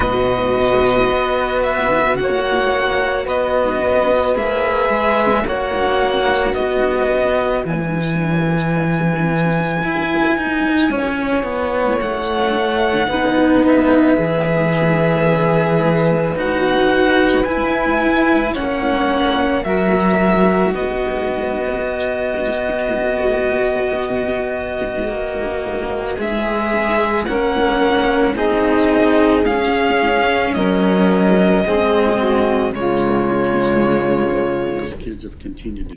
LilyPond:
<<
  \new Staff \with { instrumentName = "violin" } { \time 4/4 \tempo 4 = 55 dis''4. e''8 fis''4 dis''4 | e''4 fis''4 dis''4 gis''4~ | gis''2. fis''4~ | fis''8 e''2~ e''8 fis''4 |
gis''4 fis''4 e''4 dis''4~ | dis''1 | e''4 fis''4 dis''4 f''4 | dis''2 cis''2 | }
  \new Staff \with { instrumentName = "saxophone" } { \time 4/4 b'2 cis''4 b'4~ | b'4 cis''4 b'2~ | b'2 cis''2 | b'1~ |
b'4 cis''4 ais'4 b'4~ | b'1~ | b'4 ais'4 gis'2 | ais'4 gis'8 fis'8 f'2 | }
  \new Staff \with { instrumentName = "cello" } { \time 4/4 fis'1 | gis'4 fis'2 e'4~ | e'1 | dis'4 gis'2 fis'4 |
e'4 cis'4 fis'2~ | fis'1 | gis'4 cis'4 dis'4 cis'4~ | cis'4 c'4 gis2 | }
  \new Staff \with { instrumentName = "cello" } { \time 4/4 b,4 b4 ais4 b4 | ais8 gis8 ais4 b4 e4~ | e4 e'8 dis'8 cis'8 b8 a4 | b4 e2 dis'4 |
e'4 ais4 fis4 b4~ | b2. ais4 | gis4 ais4 c'4 cis'4 | fis4 gis4 cis2 | }
>>